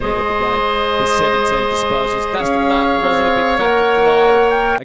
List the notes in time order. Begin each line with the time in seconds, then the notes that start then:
0.00 G#3 G#4 C5 D#5
2.38 C#4 C#5 F5
3.01 C4
3.58 A#3 A#4 F#5
4.50 G5